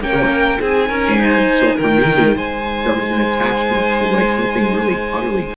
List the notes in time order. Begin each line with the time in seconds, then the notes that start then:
0.00 A#3 C#4 G5
0.07 A#4
0.59 C4 D#4 G#4 G#5
0.88 C#4 A#4
1.18 D#4 C5
1.75 D#3 A#4 G5
2.35 G#3 C5 G#5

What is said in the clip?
resort. And so for me, there was an attachment to like something really utterly